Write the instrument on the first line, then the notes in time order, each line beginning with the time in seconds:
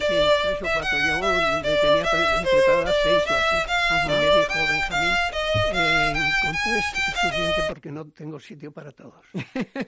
violin
0.00 D5
0.63 E5
0.81 F#5
1.21 E5
1.63 D5
2.03 E5
2.44 C5
2.86 D5
3.26 E5
3.67 F5
4.08 D5
4.48 G5
4.90 F5
5.32 D#5
5.73 F5
6.13 G5
6.52 G#5
6.94 G5
7.15 F5
7.31 D#5